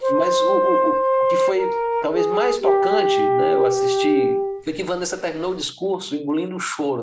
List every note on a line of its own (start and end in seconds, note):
0.00 1.53 C5
1.53 2.05 A#4
2.09 2.58 G#4
2.58 4.65 G4